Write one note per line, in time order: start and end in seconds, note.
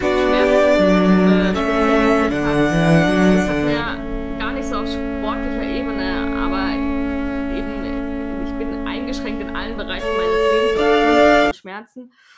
0.00 0.78 B3
0.00 1.54 D4
0.00 0.36 F#4
0.00 1.54 D5
0.37 0.75 G4
0.75 1.54 F#3
0.75 9.98 A4
1.54 2.31 A3
1.54 2.29 C#4
1.54 2.30 E5
2.29 2.70 D3
2.29 3.83 D4
2.29 3.84 F#5
2.70 3.06 E3
3.06 3.44 F#3
3.45 3.83 D3
3.83 10.76 A3
3.83 10.00 C#4
3.83 10.76 E5
9.99 11.51 A4
9.99 10.76 C#5
10.76 11.51 D4
10.76 11.51 D5
10.76 11.51 F5